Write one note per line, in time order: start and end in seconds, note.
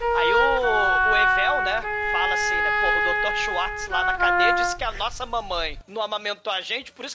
0.00 0.60 A#4
0.62 1.82 F#4
1.82 3.90 G#4
3.90 4.18 F#4
4.18 4.78 F4